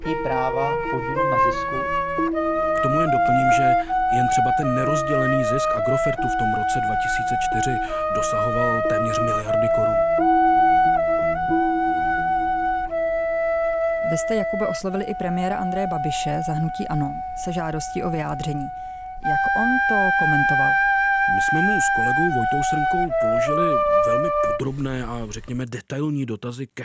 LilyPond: \new Staff \with { instrumentName = "flute" } { \time 4/4 \tempo 4 = 78 ais'4. c''8 cis''4 dis''4 | f''4 fis''4 dis''4. e''8 | fis''2~ fis''16 dis''4.~ dis''16~ | dis''16 e''4 fis''4 e''8 fis''4~ fis''16~ |
fis''8. e''2~ e''8 fis''8.~ | fis''1~ | fis''4 g''2.~ | g''4 fis''4 e''8 d''4. | }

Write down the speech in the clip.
i práva k podílům na zisku. K tomu jen doplním, že jen třeba ten nerozdělený zisk Agrofertu v tom roce 2004 dosahoval téměř miliardy korun. Vy jste, Jakube, oslovili i premiéra Andreje Babiše za hnutí ANO se žádostí o vyjádření. Jak on to komentoval? My jsme mu s kolegou Vojtou Srnkou položili velmi podrobné a řekněme detailní dotazy ke